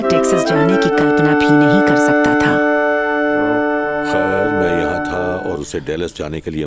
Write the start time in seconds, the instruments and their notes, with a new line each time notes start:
0.00 bassoon C4, horn E4, clarinet G4 E5
0.24 clarinet D#5
0.44 bassoon C#4, clarinet A4 G5
0.54 clarinet A5
0.70 clarinet G5
0.85 horn D4, clarinet F#5
0.92 bassoon D4
3.83 bassoon D3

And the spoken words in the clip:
टेक्सास जाने की कल्पना भी नहीं कर सकता था। खैर, मैं यहाँ था और उसे डेलस जाने के लिए